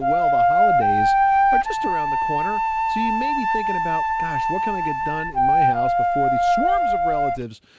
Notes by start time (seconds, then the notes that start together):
0.00 F5
0.81 G5
1.64 A5
5.34 G5
5.73 F5